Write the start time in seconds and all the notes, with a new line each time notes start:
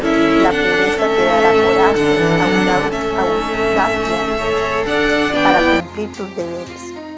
0.00 C#4 E4 A4 E5
0.49 D4 F#5
0.97 A3 C#4 E5
1.94 D3 D4 F#5
2.18 E3
2.44 F#3
2.70 D3
2.91 A3 C#4 E5
4.37 A4 C#5
4.85 D4 D5 F#5
5.31 B3 D4 G5
5.58 E4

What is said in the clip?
La pureza te dará coraje, audacia para cumplir tus deberes.